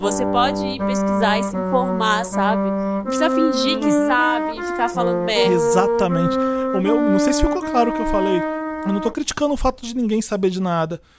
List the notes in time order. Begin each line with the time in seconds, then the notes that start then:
0.00 G2
0.78 G3
1.52 F#3
2.31 G3
3.03 C4
3.80 D4
4.17 D#4
4.56 F4
4.94 F3
5.33 A#3
6.08 C4
6.82 D4
7.61 D#4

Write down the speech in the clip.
Você pode ir pesquisar e se informar, sabe? Não precisa fingir que sabe e ficar falando merda. Exatamente. O meu, não sei se ficou claro o que eu falei. Eu não tô criticando o fato de ninguém saber de nada.